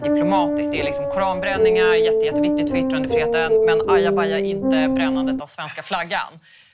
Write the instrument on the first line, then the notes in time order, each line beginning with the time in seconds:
tuba
0.01 D4
0.78 C#4
1.56 A3
2.31 D4
2.70 C4
3.09 A#3
3.46 A3
3.86 G3
4.62 C4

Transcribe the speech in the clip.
diplomatiskt. Det är liksom koranbränningar, jätte, jätteviktigt för yttrandefriheten, men ajabaja inte brännandet av svenska flaggan